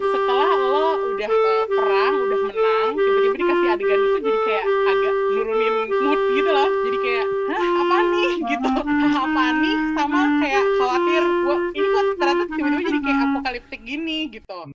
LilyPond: \new Staff \with { instrumentName = "clarinet" } { \time 4/4 \tempo 4 = 143 g'2. a'4 | g'2 a'4 g'4 | f'4 g'4 a'4 g'4~ | g'4 a'4 g'2~ |
g'2 f'2 | ais8 c'8 d'4 dis'2 | d'4 g'4 f'2 | g'4 f'8. dis'16 d'8 e'16 d'16 cis'4 | }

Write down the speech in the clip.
Setelah lo udah eh, perang, udah menang, tiba-tiba dikasih adegan itu jadi kayak agak nurunin mood gitu loh. Jadi kayak, hah apa nih gitu? Hah apa nih? Sama kayak khawatir, wah ini kok ternyata tiba-tiba jadi kayak apokaliptik gini gitu.